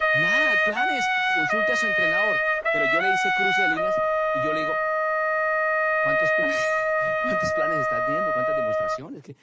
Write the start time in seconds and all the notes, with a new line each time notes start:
0.00 D#5
0.75 F#5
1.49 D#5
2.64 E5
3.00 F#5
3.75 D#5